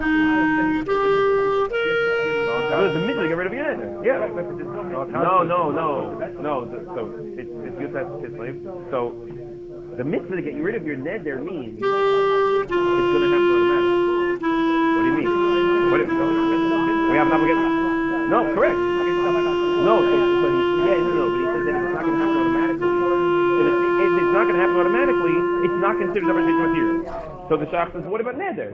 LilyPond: \new Staff \with { instrumentName = "clarinet" } { \time 4/4 \tempo 4 = 71 dis'4 g'4 ais'2 | f'1~ | f'1~ | f'2 g'4 f'4~ |
f'4 e'4 f'4 e'4~ | e'2 f'2~ | f'2 e'4 f'4~ | f'2. e'4 | }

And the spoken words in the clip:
There's a mitzvah to get rid of your neder. Yeah. No, no, no, no. th- So it's it's good that it's slave. So the mitzvah to get rid of your neder means it's going to happen automatically. What do you mean? What do we have an obligation? No, correct. No, so, so he yeah no no, but he says that if it's not going to happen automatically, if it's if it's not going to happen automatically, it's not considered davar material. So the shach says, what about neder?